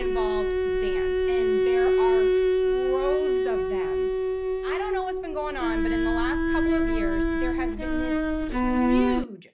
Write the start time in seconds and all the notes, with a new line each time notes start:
0.00 F#4
5.60 E4
7.77 D#4
8.52 B3